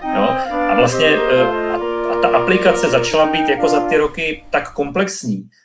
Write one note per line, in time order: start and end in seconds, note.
0.00 0.47 C4
0.00 0.25 D#4
0.00 0.44 D#5
0.00 0.44 G5
0.26 0.48 C4
0.44 0.91 B3
0.44 0.89 D4
0.44 0.90 D5
0.44 0.88 F5
0.89 1.13 C4
0.89 1.33 G4
0.89 1.78 C5
0.89 1.34 D#5
1.15 1.34 A#3
1.34 1.78 A3
1.34 3.12 F4
1.34 1.53 F5
1.53 1.75 D#5
1.77 3.10 A#3
1.77 4.00 A#4
1.77 3.09 D5
3.10 3.54 D#4
3.10 3.56 D#4
3.10 3.56 G5
3.56 4.01 D4
3.56 4.01 F4
3.56 4.00 F5